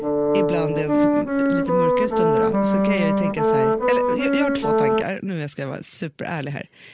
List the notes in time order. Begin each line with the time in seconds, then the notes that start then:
0.00 D3
0.86 D4
1.24 C#4
1.65 B3
2.09 A3
2.51 G3
3.35 A3
3.79 B3
4.17 C#4
4.61 A3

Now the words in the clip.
ibland i ens lite mörkare stunder då, så kan jag ju tänka så här, eller jag, jag har två tankar, nu ska jag vara superärlig här.